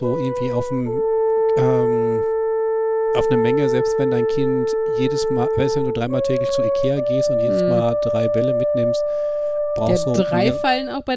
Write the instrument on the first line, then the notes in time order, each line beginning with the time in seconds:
horn
0.00 B4
0.85 A4
6.08 C#5
6.96 D5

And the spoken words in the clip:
du irgendwie auf ein, ähm, auf eine Menge, selbst wenn dein Kind jedes Mal, weißt du, wenn du dreimal täglich zu Ikea gehst und jedes Mhm. Mal drei Bälle mitnimmst, Brauchst du drei fallen auch bei